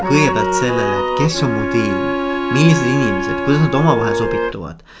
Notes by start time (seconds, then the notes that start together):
0.00 F#3 F#4 C#5 A#5
0.35 A#4
0.64 B3 D#5 G#5
0.95 A#5
1.28 C#4 F4 C#5 G#5
3.86 A#3
4.21 C5